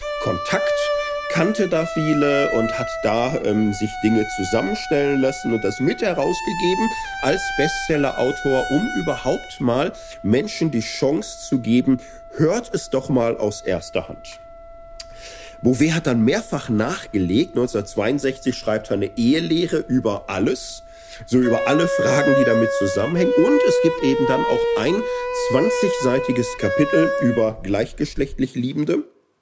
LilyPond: \new Staff \with { instrumentName = "violin" } { \time 4/4 \tempo 4 = 70 d''2 e''2 | fis''2.~ fis''16 a''8.~ | a''16 g''4 fis''2 e''8.~ | e''1~ |
e''1~ | e''1~ | e''4 cis''2 b'4 | ais'4 b'2 cis''4 | }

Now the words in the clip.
Kontakt kannte da viele und hat da ähm, sich Dinge zusammenstellen lassen und das mit herausgegeben als Bestseller-Autor, um überhaupt mal Menschen die Chance zu geben, hört es doch mal aus erster Hand. Bouvet hat dann mehrfach nachgelegt. 1962 schreibt er eine Ehelehre über alles so über alle Fragen, die damit zusammenhängen. Und es gibt eben dann auch ein 20-seitiges Kapitel über gleichgeschlechtlich Liebende.